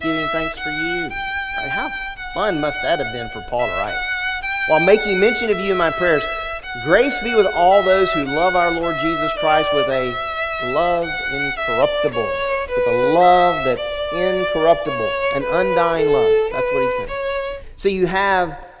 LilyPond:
\new Staff \with { instrumentName = "violin" } { \time 4/4 \tempo 4 = 109 e''4 fis''4 g''2 | fis''2~ fis''8 e''8 fis''4 | g''4 fis''4 e''2 | fis''2 e''4 fis''4 |
e''4 d''4 e''2 | fis''4 e''8 d''8 cis''4 b'4 | e''4 d''2 cis''4 | b'4 a'4 b'4 cis''4 | }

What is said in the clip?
giving thanks for you. Right? How fun must that have been for Paul to write? While making mention of you in my prayers, Grace be with all those who love our Lord Jesus Christ with a love incorruptible, with a love that's incorruptible, an undying love. That's what he's saying. So you have